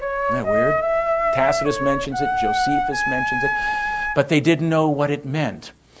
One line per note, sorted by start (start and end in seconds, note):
0.00 0.42 C#5
0.43 0.81 D#5
0.81 1.64 E5
1.64 2.06 C#5
2.11 2.91 F#5
2.91 4.17 G#5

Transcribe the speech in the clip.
Isn't that weird? Tacitus mentions it, Josephus mentions it but they didn't know what it meant.